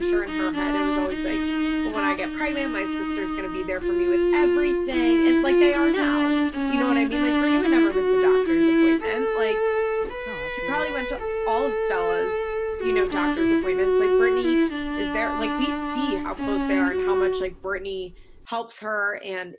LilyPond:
\new Staff \with { instrumentName = "viola" } { \time 4/4 \tempo 4 = 110 f'8 dis'8 d'4 dis'4. d'8 | dis'2. f'4~ | f'4 e'4 f'8 e'8 d'4 | cis'4 d'4 e'8 fis'4 e'8~ |
e'8 a'2 b'4.~ | b'8 a'2. fis'8 | d'8 e'8 fis'4. e'8 d'4~ | d'2 cis'4 fis'4 | }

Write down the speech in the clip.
sure in her head it was always like, well, when I get pregnant, my sister's gonna be there for me with everything, and like they are now. You know what I mean? Like Brittany would never miss a doctor's appointment. Like No, absolutely. she probably not. went to all of Stella's, you know, doctor's appointments. Like Brittany is there. Like we see how close they are and how much like Brittany helps her and